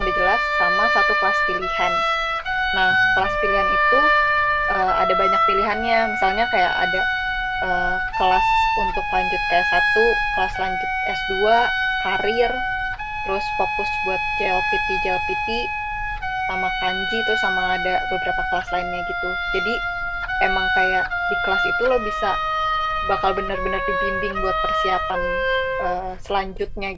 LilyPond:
\new Staff \with { instrumentName = "oboe" } { \time 4/4 \tempo 4 = 74 d''2 e''4 fis''4 | d''2 e''4 fis''4~ | fis''2 a''4 gis''4~ | gis''4 fis''2. |
gis''1 | fis''2. f''4~ | f''4 fis''4 f''4 dis''4~ | dis''4 cis''4 dis''4 c''4 | }